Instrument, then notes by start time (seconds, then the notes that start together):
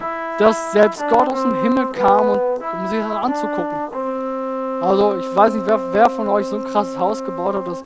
trombone
0.00 E4
0.97 D4
1.30 C4
1.95 B3
2.60 E4
3.26 D4
3.93 C4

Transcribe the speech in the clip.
dass selbst Gott aus dem Himmel kam, und, um sich das anzugucken. Also ich weiß nicht, wer, wer von euch so ein krasses Haus gebaut hat, dass